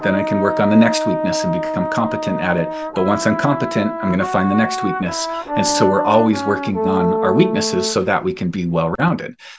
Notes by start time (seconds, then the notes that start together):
0.00 D#4
2.96 E4
4.19 F#4
5.04 E4
5.47 D4
6.30 C#4
6.72 A3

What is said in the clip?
Then I can work on the next weakness and become competent at it. But once I'm competent, I'm going to find the next weakness. And so we're always working on our weaknesses so that we can be well rounded.